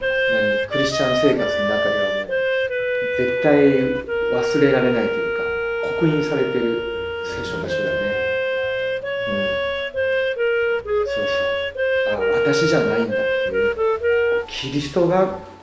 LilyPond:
\new Staff \with { instrumentName = "clarinet" } { \time 4/4 \tempo 4 = 133 c''4. d''8 dis''4 d''4~ | d''4 c''4 b'2~ | b'4 ais'2.~ | ais'1~ |
ais'4 c''2. | cis''2 c''4 ais'4 | gis'8 cis''4. c''4 ais'4~ | ais'4 c''4 ais'8 a'8 ais'4 | }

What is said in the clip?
何クリスチャン生活の中ではもう絶対忘れられないというか刻印されてる聖書箇所だね。うん。そうそうあ私じゃないんだっていう。キリストが